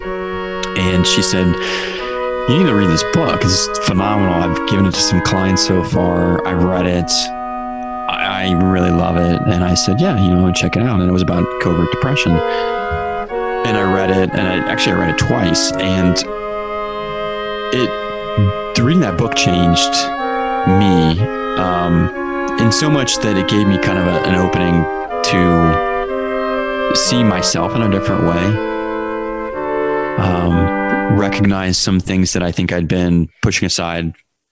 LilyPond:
<<
  \new Staff \with { instrumentName = "flute" } { \time 4/4 \tempo 4 = 61 cis''2 dis''2 | cis''4 b'4 cis''4 dis''4~ | dis''1~ | dis''8 f''4 fis''4 gis''4 e''8~ |
e''8 dis''2. f''8~ | f''8 g''4 gis''2~ gis''8~ | gis''8 g''4 f''4 dis''8 d''8 dis''8 | d''4 c''2 b'4 | }
  \new Staff \with { instrumentName = "oboe" } { \time 4/4 ais'2 b'2 | gis'8 ais'8 gis'4 fis'2~ | fis'2.~ fis'8 b'8~ | b'4. cis''4 gis'4. |
ais'8 c''2. cis''8~ | cis''4. dis''4 cis''4 c''8~ | c''4. d''4 c''4. | b'2 a'4 g'4 | }
  \new Staff \with { instrumentName = "clarinet" } { \time 4/4 fis'2. gis'4 | e'4 dis'8 e'8 dis'8 cis'8 b4~ | b2.~ b8 fis'8~ | fis'8 gis'4 fis'4 dis'4 e'8 |
fis'8 gis'2.~ gis'8~ | gis'8 ais'4 gis'8 fis'8 f'4 dis'8 | f'8 g'4 gis'8 g'4. a'8 | e'2 fis'4 d'4 | }
  \new Staff \with { instrumentName = "bassoon" } { \time 4/4 fis2 b8 ais8 gis4 | cis'4 gis4 ais4 b4~ | b1~ | b8 ais8 gis8 ais4 c'4 cis'8~ |
cis'8 gis2. cis'8~ | cis'8 c'8 ais8 c'4 cis'4 c'8 | d'8 dis'4 b4 c'4 fis8 | gis4 a4 d4 g4 | }
>>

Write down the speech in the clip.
and she said, "You need to read this book. It's phenomenal. I've given it to some clients so far. I've read it." I, I really love it. And I said, yeah, you know, check it out. And it was about covert depression. And I read it and I actually I read it twice. And it reading that book changed me um, in so much that it gave me kind of a, an opening to see myself in a different way um, recognize some things that i think i'd been pushing aside